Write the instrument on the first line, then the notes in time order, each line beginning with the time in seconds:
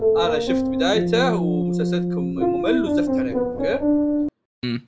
tuba
0.00 A3
0.23 A#3
0.46 C4
0.93 F3
2.40 F4
2.63 E4
2.86 D4
3.06 C4
3.33 B3
3.58 C#4
3.80 D4